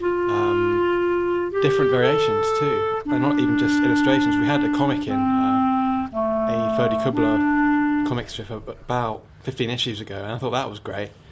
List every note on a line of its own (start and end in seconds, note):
0.00 1.51 F4
1.51 2.00 G4
2.00 3.01 A4
3.05 5.06 D4
5.06 6.07 C4
6.11 7.12 A3
7.12 8.14 D4